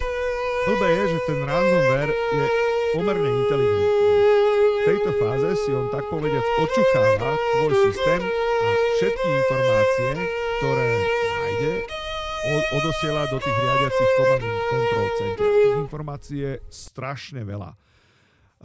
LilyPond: \new Staff \with { instrumentName = "violin" } { \time 4/4 \tempo 4 = 121 b'2. c''4 | ais'2 gis'2~ | gis'1~ | gis'8 ais'4 c''4 ais'4 g'8 |
c''8 ais'2 c''4.~ | c''8 ais'2.~ ais'8 | dis''2. cis''4 | c''4 ais'2 gis'4 | }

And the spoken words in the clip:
Blbé je, že ten ransomware je pomerne inteligentný. V tejto fáze si on tak povediac očucháva tvoj systém a všetky informácie, ktoré nájde, odosiela do tých riadiacich command and control center. A tých informácií je strašne veľa